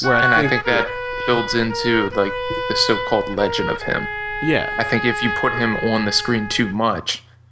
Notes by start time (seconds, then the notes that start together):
0.02 F#4
0.42 G#4
0.64 A#4
0.85 B4
1.68 A#4
2.11 B4
3.37 A#4
3.79 G#4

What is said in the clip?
Where I and I think think that builds into like the so-called legend of him. Yeah. I think if you put him on the screen too much,